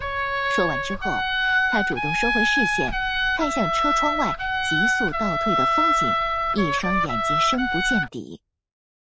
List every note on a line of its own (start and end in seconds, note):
0.00 0.97 C#5
1.01 1.95 F#5
1.95 2.91 G#5
2.91 3.40 F#5
3.40 4.37 E5
4.38 5.12 F#5
5.12 6.57 E5
6.57 6.81 C#5
6.82 7.07 D5
7.08 7.57 E5
7.57 8.06 F#5